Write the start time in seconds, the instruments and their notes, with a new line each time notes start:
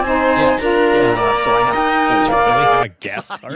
0.00 cello C4, saxophone D#4, flute G#5
0.06 viola C5
0.57 cello D4, saxophone F4, viola A#4, flute A#5
1.16 cello A#3, saxophone A#4, viola D5
1.71 cello D#4, viola D#5, flute G5
2.28 cello A#3, viola D5, flute F5
2.58 saxophone G#4